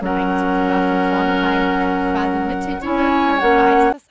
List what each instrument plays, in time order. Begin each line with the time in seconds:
0.00 bassoon F#3, clarinet C#4, oboe A#4, flute F#5
2.80 bassoon C#4, clarinet E4, oboe C#5, flute G#5
3.39 bassoon A#3, clarinet C#4, flute F#5